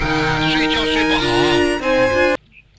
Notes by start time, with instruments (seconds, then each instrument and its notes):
0.00 cello D#3, viola D#4, violin A#4 G5
0.59 cello D#4
0.93 violin G#5
1.19 cello D4, viola F4, violin A#5
1.79 cello C4, viola D#4, violin C5 G#5
2.12 cello D4, viola F4